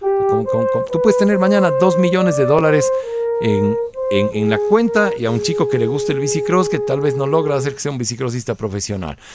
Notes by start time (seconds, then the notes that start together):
0.01 G4
0.44 C5
0.89 B4
1.29 C5
2.16 D5
2.60 C5
3.03 A#4
3.94 C5
4.32 G#4
4.76 A#4
5.25 G#4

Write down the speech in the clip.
Con- con- tú puedes tener mañana dos millones de dólares en, en, en la cuenta y a un chico que le guste el bicicross que tal vez no logra hacer que sea un bicicrossista profesional.